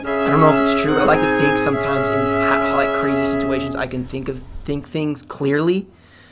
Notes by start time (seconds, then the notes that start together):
0.00 C#3 C#4 G#4 E5
0.43 C#4
0.86 C4 D#4 F#5
1.09 G#5
1.72 C#4 E5
2.57 C#3